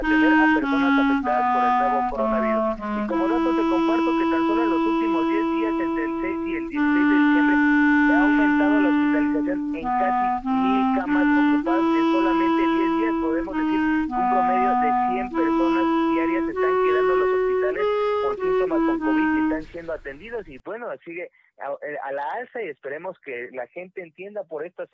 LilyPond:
\new Staff \with { instrumentName = "clarinet" } { \time 4/4 \tempo 4 = 98 dis'4 cis'4 b4. a8~ | a8 gis8 e'2.~ | e'2. d'4~ | d'1 |
b4 c'4 d'4 e'4~ | e'2 dis'4 b4~ | b4 e'2 fis'4~ | fis'4 gis'4 fis'8 e'8 dis'4 | }